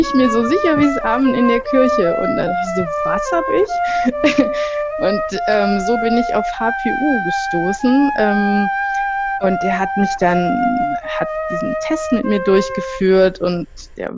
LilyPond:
\new Staff \with { instrumentName = "flute" } { \time 4/4 \tempo 4 = 147 cis''4 d''4 e''8 d''8 c''4 | d''4 e''4 f''8 e''8 d''4 | c''4 f''4 d''2 | dis''4 f''2. |
g''2. gis''4 | g''2. f''4 | g''4 f''2 dis''4~ | dis''2 c''2 | }